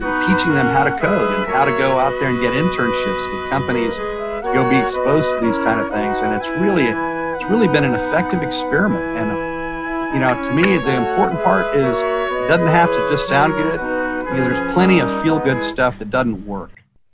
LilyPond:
<<
  \new Staff \with { instrumentName = "flute" } { \time 4/4 \tempo 4 = 122 b'4 fis''4 e''2 | dis''1~ | dis''8 e''8 fis''4 dis''4 cis''4 | fis''4 gis''2 fis''4~ |
fis''2 gis''2~ | gis''2 fis''4 e''4~ | e''4 dis''4 cis''2 | b'2 ais'4 b'4 | }
  \new Staff \with { instrumentName = "oboe" } { \time 4/4 fis'2 b'4 cis''4 | b'1~ | b'4 cis''4 b'4 ais'4 | b'1~ |
b'1~ | b'4 cis''2 b'4 | cis''4. b'4. ais'4 | fis'4 gis'4 dis'4. gis'8 | }
  \new Staff \with { instrumentName = "clarinet" } { \time 4/4 dis'4 cis'4 gis'4 fis'4~ | fis'1 | gis'4 fis'2 e'4 | fis'4 e'2 dis'4~ |
dis'2 e'2~ | e'2 fis'4 gis'4 | fis'4. gis'16 a'16 gis'4 fis'8 e'8 | dis'4 cis'2 b8 e'8 | }
  \new Staff \with { instrumentName = "bassoon" } { \time 4/4 b4 ais4 gis4 ais4 | b2.~ b8 ais8 | gis4 ais4 b4 cis'4 | dis'4 e'4 e4 b4~ |
b2 e2 | e'8 dis'8 cis'8 b8 a4 gis4 | ais4 b4 e4 fis4 | b,4 f4 g4 gis4 | }
>>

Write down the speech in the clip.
teaching them how to code and how to go out there and get internships with companies to go be exposed to these kind of things. And it's really it's really been an effective experiment. And you know, to me, the important part is it doesn't have to just sound good. Because there's plenty of feel good stuff that doesn't work.